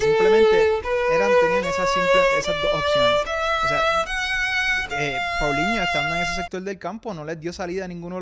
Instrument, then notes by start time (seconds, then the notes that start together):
violin
0.00 A4
0.83 B4
1.62 C#5
2.43 D5
3.25 E5
4.05 F#5
4.89 F5